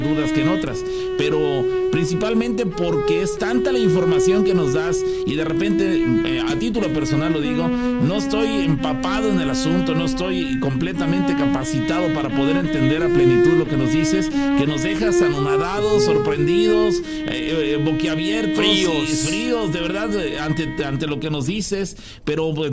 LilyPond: \new Staff \with { instrumentName = "viola" } { \time 4/4 \tempo 4 = 89 dis'4 fis'2. | gis'4 fis'2. | e'2 dis'4 b4 | cis'4 c'2.~ |
c'16 cis'4 dis'4 cis'8 dis'8 f'8.~ | f'16 dis'4 cis'8 dis'8 f'8 g'8 gis'8.~ | gis'16 f'4 dis'2~ dis'8.~ | dis'1 | }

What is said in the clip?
dudas que en otras, pero principalmente porque es tanta la información que nos das y de repente, eh, a título personal lo digo, no estoy empapado en el asunto, no estoy completamente capacitado para poder entender a plenitud lo que nos dices, que nos dejas anonadados, sorprendidos, eh, eh, boquiabiertos, fríos. fríos, de verdad, eh, ante, ante lo que nos dices, pero pues